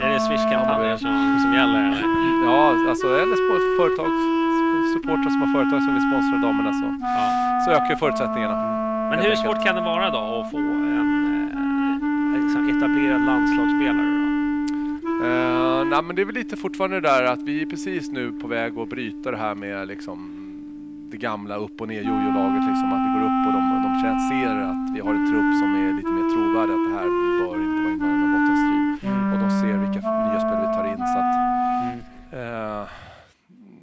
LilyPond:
\new Staff \with { instrumentName = "clarinet" } { \time 4/4 \tempo 4 = 60 a4 cis'4 e'4 fis'4 | e'4 cis'2 b4 | a2~ a8 d'4 cis'8 | d'2. e'4 |
d'1~ | d'2 c'2~ | c'4 d'4 e'4 f'8 dis'8 | d'4 g4 a4 b4 | }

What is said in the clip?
Är det Swish-kampanjer som, som gäller eller? Ja, alltså eller spo- företag, supportrar som har företag som vill sponsra damerna så, Ja. så ökar förutsättningarna. Men Men hur svårt kan det vara då att få en eh, etablerad landslagsspelare då? Uh, nej, men det är väl lite fortfarande det där att vi är precis nu på väg att bryta det här med liksom det gamla upp och ner jojo-laget. Liksom, att vi går upp och de, de ser att vi har en trupp som är lite mer trovärdig. Att det här bör inte vara inblandad i någon bottenstrid. Och de ser vilka nya spel vi tar in. Så att, eh,